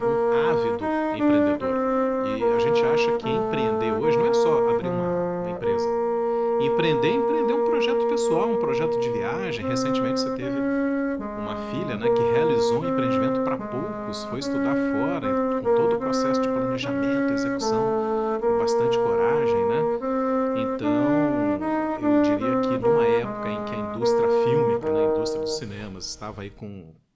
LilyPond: \new Staff \with { instrumentName = "bassoon" } { \time 4/4 \tempo 4 = 75 ais4 dis'8 d'8 c'4 ais4 | a4 ais4 f4 ais4~ | ais1 | c'4 cis'4 gis4 ais4 |
c'4 gis4 cis'4 c'8 ais8 | c'4 cis'4 a4 ais4~ | ais4 c'4 d'4 dis'8 d'8 | c'8 ais8 gis4 ais4 dis4 | }